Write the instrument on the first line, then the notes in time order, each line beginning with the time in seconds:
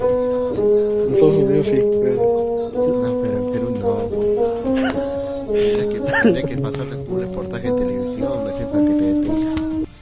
tuba
0.00 B3
0.56 G#3
1.12 G3
1.63 G#3
2.17 A#3
2.74 B3
3.82 A#3
4.11 G#3
4.36 A#3
4.63 C4
4.93 C#4
5.47 G#3
5.99 C#4
6.54 C#3
7.09 F#3
7.64 B3
8.19 C#4
8.71 D4
9.28 D#4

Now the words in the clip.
En Estados Unidos sí, créeme. No, pero en Perú no. Tendría que, tendría que pasarte por un reportaje en televisión recién para que te detenga.